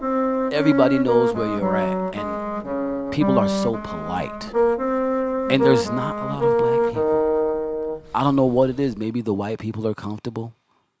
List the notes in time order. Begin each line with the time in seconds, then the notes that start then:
0.00 C4
0.52 C#4
1.06 A#3
1.33 G#3
1.60 F#3
2.14 G#3
2.63 C#3
3.19 G3
3.71 G#3
4.53 A#3
4.77 C4
5.58 A#3
5.83 G#3
6.38 A#3
6.93 D#3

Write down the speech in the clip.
everybody knows where you're at, and people are so polite. And Mhm. there's not a lot of black people. I don't know what it is. Maybe the white people are comfortable,